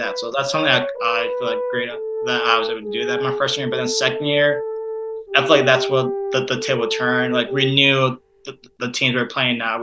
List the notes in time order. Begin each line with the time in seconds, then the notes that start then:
0.00 B4
0.34 C#5
0.95 B4
1.90 A4
2.81 G#4
3.44 A4
5.26 G4
6.52 A4
7.46 G4